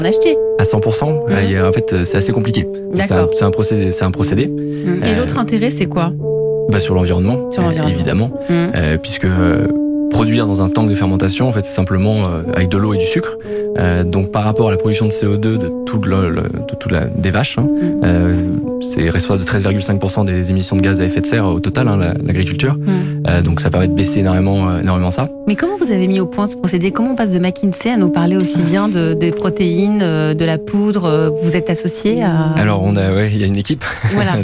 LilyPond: \new Staff \with { instrumentName = "tuba" } { \time 4/4 \tempo 4 = 58 a4 ais8 a8 g4 a4 | d2 a4 b4 | cis'4 d'2 cis'4 | b8 a8 gis4 a4 b4 |
cis'4 d'4 b4 cis'4 | d'4 d2 d'4 | cis'4 b4 cis'4 d'4 | gis2 a4 e4 | }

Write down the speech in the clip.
en acheter. à 100%. Euh, il y a- en fait, euh, c'est assez compliqué. C'est un, D'accord. c'est un procédé, c'est un procédé. Et euh, l'autre intérêt, c'est quoi? Bah, sur l'environnement, euh, évidemment, Hum. euh, puisque produire dans un tank de fermentation, en fait, c'est simplement avec de l'eau et du sucre. Euh, donc, par rapport à la production de CO2 de tout le, le- de tout la, des vaches, hein, Mm. euh, c'est responsable de 13,5% des émissions de gaz à effet de serre au total, hein, la- l'agriculture. Mm. Euh, donc, ça permet de baisser énormément, euh, énormément ça. Mais comment vous avez mis au point ce procédé? Comment on passe de McKinsey à nous parler aussi bien de, des protéines, euh, de la poudre? Euh, Vous êtes associé à... Alors, on a, ouais, il y a une équipe Voilà.